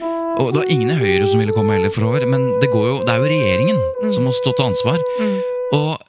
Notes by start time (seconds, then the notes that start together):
0.00 E4
0.50 F#4
0.97 G4
1.45 A4
1.99 B4
2.96 C5
3.94 B4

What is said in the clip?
og Det var ingen i Høyre som ville komme heller, for over, men det, går jo, det er jo regjeringen som må stå til ansvar. Og